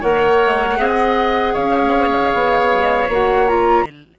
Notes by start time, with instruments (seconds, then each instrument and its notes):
0.00 bassoon A#3, clarinet A#4, oboe C#5, flute F#5
0.77 bassoon C4, clarinet G#4, oboe D#5
1.53 bassoon C#4, oboe C#5, flute F5
2.33 bassoon B3
3.08 bassoon A#3, clarinet F#4, flute F#5
3.47 clarinet F4, flute A#5